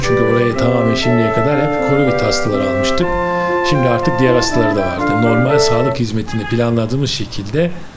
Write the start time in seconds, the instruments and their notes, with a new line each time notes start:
0.00 tuba G3, trombone G4, horn B4, trumpet D5
0.53 tuba C4, horn C5, trumpet E5
1.01 tuba C#4, trombone A4, horn E5
1.50 tuba D4, horn D5, trumpet F5
1.77 tuba C4
2.03 tuba B3, trombone G4
2.51 tuba C4, horn C5, trumpet E5
2.98 tuba F3, trombone F4, trumpet A5
3.47 tuba F4
3.74 trumpet G5
4.02 trumpet A5
4.24 tuba E4
4.48 tuba D4, trombone E4, horn E5
4.74 tuba C#4, trumpet G5
4.96 tuba D4, trombone F4, horn A4, trumpet F5
5.24 trombone G4, horn D5
5.47 tuba A3, trombone A4, trumpet E5
5.75 horn C#5